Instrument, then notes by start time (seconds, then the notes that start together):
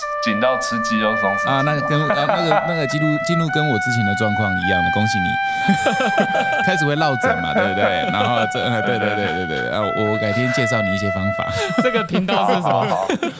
trumpet
0.00 D5
2.31 E5
3.47 F#5
4.62 G5
6.95 F#5
9.80 E5